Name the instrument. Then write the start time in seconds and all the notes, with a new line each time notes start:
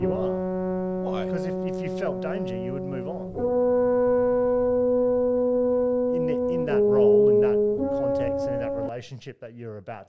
tuba
0.00 F#3
3.36 B3
6.67 G#3
7.77 C#4